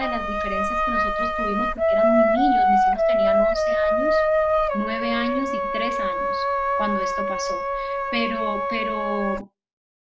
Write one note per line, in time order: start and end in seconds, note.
0.00 1.75 D#5
1.77 2.36 E5
2.36 2.95 F#5
2.96 3.54 E5
3.54 4.68 D#5
4.68 9.39 C#5